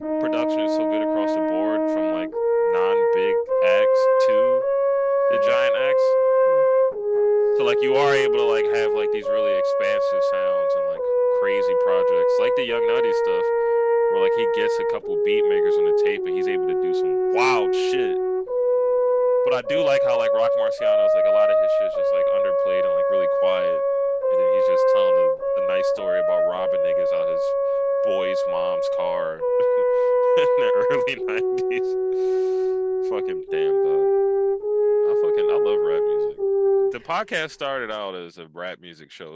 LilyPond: \new Staff \with { instrumentName = "horn" } { \time 4/4 \tempo 4 = 52 dis'2 ais'4 c''4 | cis''4 c''4 gis'2 | cis''4. b'4. ais'4~ | ais'4 gis'4 fis'2 |
b'4 cis''4 dis''4 cis''4~ | cis''4 c''4 cis''8 dis''8 cis''4~ | cis''4. b'4. fis'4~ | fis'4 g'4 gis'4. g'8 | }